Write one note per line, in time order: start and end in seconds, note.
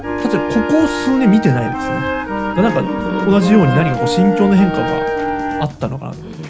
0.00 1.14 D4
0.00 1.16 F4
0.00 1.72 A#4
0.00 1.13 G#5
1.14 1.71 D#4
1.14 3.98 D#4
1.14 1.97 G5
1.71 2.27 C4
1.71 2.26 C5
1.97 2.25 G#5
2.26 2.55 G3
2.26 2.54 A#4
2.26 3.41 A#5
2.54 2.84 F3
2.54 2.82 G#4
2.85 3.42 G3
2.85 3.40 A#4
3.40 3.95 G#3
3.40 3.96 C5
3.40 4.54 F5
3.95 4.52 A#3
3.95 4.54 D4
3.95 5.65 A#4
4.54 5.65 D#3
4.54 5.10 D#4
4.54 5.65 G5
5.13 5.65 D4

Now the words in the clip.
確かにここ数年見てないですね。なんかん。同じように何かこう心境の変化があったのかな